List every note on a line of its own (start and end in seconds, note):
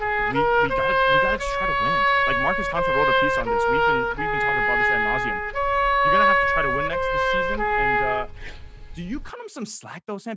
0.00 0.34 G#4
0.34 0.68 A#4
0.69 1.38 C5
1.39 2.75 C#5
2.75 3.44 C5
3.45 4.14 A#4
4.17 5.53 G#4
5.53 6.91 C#5
6.91 7.57 C5
7.57 8.26 G#4